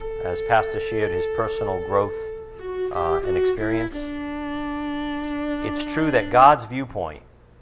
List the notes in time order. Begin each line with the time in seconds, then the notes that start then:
0.00 A4
2.59 F#4
2.93 G4
3.23 F#4
3.58 E4
3.92 D4